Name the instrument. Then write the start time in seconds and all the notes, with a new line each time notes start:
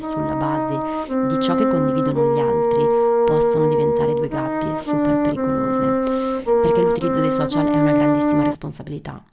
bassoon
0.00 D#4
1.07 C4
2.14 A#3
4.29 D#4
4.85 D4
5.35 C4
6.45 A#3
6.99 C4
7.50 D4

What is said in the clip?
sulla base di ciò che condividono gli altri, possano diventare due gabbie super pericolose perché l'utilizzo dei social è una grandissima responsabilità.